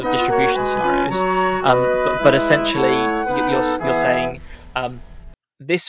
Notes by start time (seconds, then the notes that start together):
0.00 B3 D#4 D#5 F#5
0.16 F4
0.27 A#3 F#4 C#5
0.53 G#3 B4 G#5
0.80 C#4 F4
1.08 F#3 F#4 C#5 A#5
1.64 B3 B4 D#5
2.17 G#3 E4 E5
2.72 A3 C#5 F#5
3.25 B3 D#4 B4
3.51 A4
3.79 E3 B3 G#4 E5